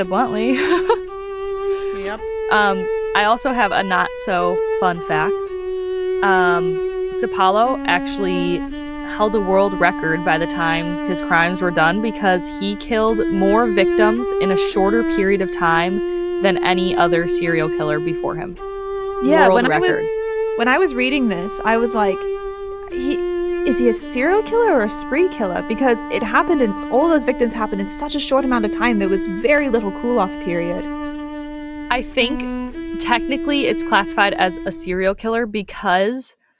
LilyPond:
\new Staff \with { instrumentName = "viola" } { \time 4/4 \tempo 4 = 55 fis'4 g'4 a'4 b'4 | a'8 g'8 fis'2 cis'4 | d'1 | e'8 f'8 g'8 e'8 f'2~ |
f'4 g'4 a'4 g'4~ | g'4 f'4 d'2~ | d'2 e'4 d'4~ | d'4. b8 e'2 | }